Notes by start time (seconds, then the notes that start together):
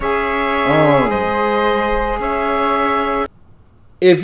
0.00 C#4 G#4 C#5 E5
1.09 G#3 C5 D#5
2.19 C#4 C#5 E5